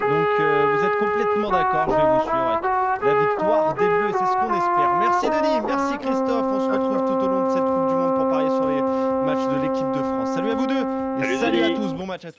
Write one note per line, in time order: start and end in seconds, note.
0.00 1.48 G#4
1.50 1.87 F#4
1.90 2.26 D#4
2.26 2.62 E4
2.62 3.00 F#4
3.01 3.38 G#4
3.38 3.75 D#4
3.76 4.12 G#4
4.12 4.49 F#4
4.49 5.24 F4
5.25 5.63 D#4
5.66 6.00 C#4
6.00 12.00 C4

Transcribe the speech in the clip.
Donc euh, vous êtes complètement d'accord, je vais vous suivre avec la victoire des Bleus et c'est ce qu'on espère. Merci Denis, merci Christophe, on se retrouve tout au long de cette Coupe du Monde pour parier sur les matchs de l'équipe de France. Salut à vous deux et Salut, salut à tous, bon match à tous.